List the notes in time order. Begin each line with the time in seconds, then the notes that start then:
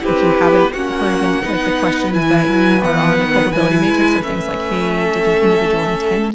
0.00 C4 E4 G4 B4
0.39 B3
0.72 A#3 C#4 F#4 F#5
1.42 B3 D#4 B4
2.11 E3 E4 G#5
2.48 F#3
2.83 E3 B3 F#5
3.17 D#3
3.52 E3 E4 G#5
3.89 G#3
4.21 A3 C#4 E5
4.93 A4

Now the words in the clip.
you, if you haven't heard of them, like the questions that are on a culpability matrix are things like, hey, did an individual intend